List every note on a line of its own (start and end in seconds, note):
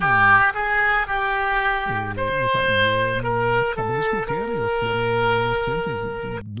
0.00 0.53 G4
0.54 1.07 G#4
1.07 2.14 G4
2.17 3.23 C5
3.23 3.75 A#4
3.75 4.27 A4
4.27 6.41 A#4